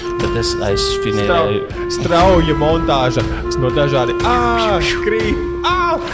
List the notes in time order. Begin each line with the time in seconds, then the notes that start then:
0.00 F4
0.66 G4
1.73 F4
2.04 E4
3.40 F4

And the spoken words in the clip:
bet es aizfinēju. Strauja montāža no dažādiem. Ah, krīt! Ah,